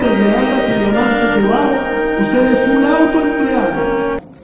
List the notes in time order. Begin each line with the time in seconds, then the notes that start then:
0.00 D#4 G4 A#4 D#5
0.90 A#3 D4 F5
1.40 D#3 D#4 G5
3.73 A#3 C#4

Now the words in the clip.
de esmeraldas y diamantes debajo, usted es un autoempleado